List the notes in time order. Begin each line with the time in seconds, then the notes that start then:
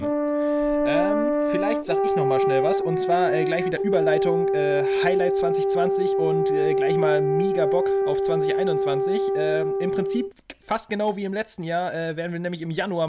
0.00 D4
1.86 G4
2.80 F#4
3.76 G4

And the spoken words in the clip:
Hm. Ähm, vielleicht sag ich noch mal schnell was und zwar äh, gleich wieder Überleitung äh, Highlight 2020 und äh, gleich mal mega Bock auf 2021. Ähm, Im Prinzip fast genau wie im letzten Jahr äh, werden wir nämlich im Januar